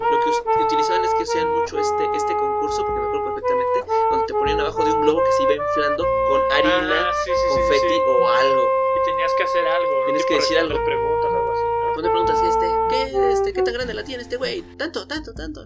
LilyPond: \new Staff \with { instrumentName = "saxophone" } { \time 4/4 \tempo 4 = 140 ais'4 a'2 ais'4 | gis'1 | b'4 a'4 gis'4 a'4 | c''4 d''4 c''2 |
d''4 c''2.~ | c''1~ | c''4 ais'2. | a'2~ a'8 g'4 fis'8 | }